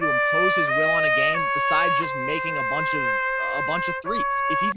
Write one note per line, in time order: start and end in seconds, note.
0.00 0.67 D5
0.67 1.34 D#5
1.34 2.01 C#5
2.02 4.04 C5
4.05 4.72 C#5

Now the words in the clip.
to impose his will on a game besides just making a bunch of a bunch of threes. If he's